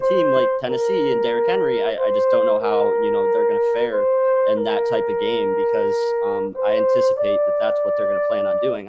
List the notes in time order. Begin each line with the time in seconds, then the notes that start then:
0.00 C5
0.67 A#4
1.96 C5
2.61 A#4
3.91 C5
4.57 A#4
6.55 C5
7.16 D5